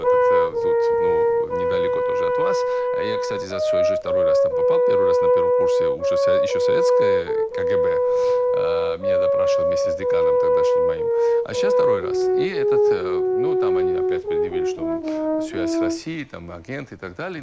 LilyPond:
\new Staff \with { instrumentName = "horn" } { \time 4/4 \tempo 4 = 120 b'4 ais'2 b'4~ | b'2. dis''4 | cis''4 b'2. | cis''4 b'4. a'8 b'4~ |
b'2 cis''2 | b'2 ais'4 b'4 | fis'4 gis'4 fis'2~ | fis'8 gis'8 fis'8 e'8 dis'4 e'4 | }